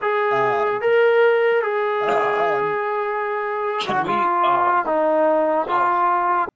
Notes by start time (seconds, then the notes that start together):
0.01 G#4
0.81 A#4
1.62 G#4
3.85 F#4
4.06 F4
4.85 D#4
5.67 F4